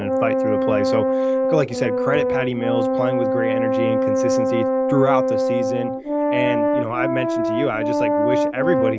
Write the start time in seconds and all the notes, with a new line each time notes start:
0.00 C4
1.69 B3
2.52 C4
6.04 D4
6.87 E4
7.72 D4
8.54 C4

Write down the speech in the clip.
and fight through the play. So, like you said, credit Patty Mills playing with great energy and consistency throughout the season. And, you know, I mentioned to you, I just like wish everybody